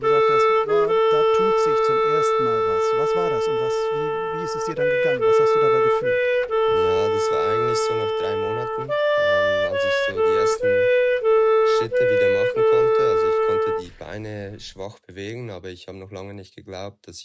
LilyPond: \new Staff \with { instrumentName = "clarinet" } { \time 4/4 \tempo 4 = 139 a'4. gis'8 a'2~ | a'1~ | a'2. b'4 | a'2 b'4 a'4~ |
a'1~ | a'8 d''2 cis''4 a'8~ | a'8 b'4. a'4. b'8~ | b'4 a'2. | }